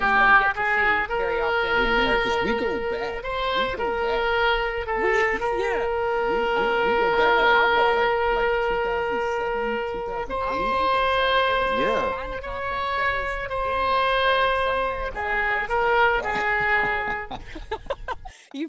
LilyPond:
\new Staff \with { instrumentName = "oboe" } { \time 4/4 \tempo 4 = 111 g'4 gis'4 ais'2~ | ais'2 c''4 ais'4~ | ais'4 a'4 ais'2~ | ais'1~ |
ais'2. c''4~ | c''2. cis''4~ | cis''4 c''2. | gis'4 ais'4 gis'2 | }